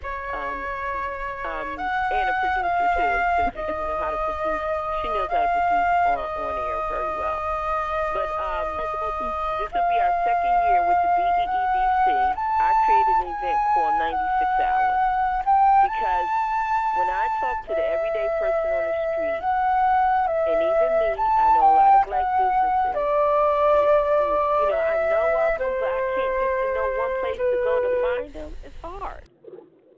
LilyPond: \new Staff \with { instrumentName = "flute" } { \time 4/4 \tempo 4 = 68 cis''2 fis''4 f''4 | dis''2 f''4 dis''4~ | dis''2. f''4~ | f''4 fis''4 a''4 gis''4 |
fis''4. g''8 a''2 | e''2 fis''4 e''4 | a''8 g''8 fis''4 d''2 | e''4 c''2 b'4 | }